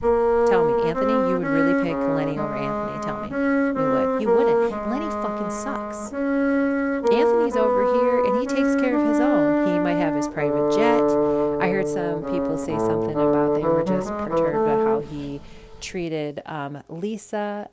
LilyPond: \new Staff \with { instrumentName = "bassoon" } { \time 4/4 \tempo 4 = 128 ais2 c'4 cis'4 | cis4 gis2 cis'4 | c'4 ais4 gis2~ | gis4 cis'2 ais4 |
b2 cis'4 d'4~ | d'2 d2~ | d2 cis4 a,4 | d4 e8 fis8 gis8 e8 a4 | }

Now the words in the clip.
Tell me, Anthony, you would really pick Lenny over Anthony. Tell me. You would. You wouldn't. Lenny fucking sucks. Anthony's over here and he takes care of his own. He might have his private jet. I heard some people say something about they were just perturbed at how he treated um, Lisa.